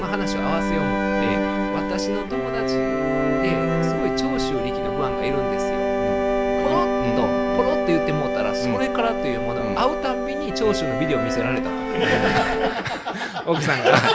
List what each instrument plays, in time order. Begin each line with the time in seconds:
0.00 cello G3, viola D4, violin B4 G5
2.28 cello C3, viola C4, violin G4 E5
2.87 cello D3
3.42 cello E3
4.00 cello C3
4.53 cello G3, viola B3, violin D5
10.48 cello C4, viola C4, violin E5
11.07 cello B3
11.63 cello A3, violin A4 F#5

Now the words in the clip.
まあ話を合わせよう思って、私の友達ですごい長州力のファンがいるんですよ、と。ポロッと、うん。ポロッと言ってもうたら、それからというもの、うん。会うたんびに長州のビデオ見せられたと。奥さんが。